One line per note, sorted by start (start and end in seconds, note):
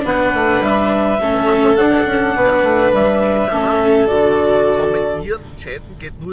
0.00 0.32 B3
0.00 1.15 D4
0.00 1.20 B4
0.00 0.63 F#5
0.34 0.61 A3
0.61 1.18 G3
0.61 1.75 E5
1.20 1.77 A3
1.20 1.76 C#4
1.20 2.36 A4
1.75 3.49 D4
1.75 2.05 D4
1.75 2.91 F#5
2.05 2.34 C#4
2.36 2.62 B3
2.36 3.49 B4
2.62 2.91 A3
2.92 3.50 G3
2.92 4.06 E5
3.49 4.08 A3
3.49 4.07 C#4
3.49 5.22 A4
4.06 5.25 D3
4.06 5.22 F#4
4.06 5.22 D5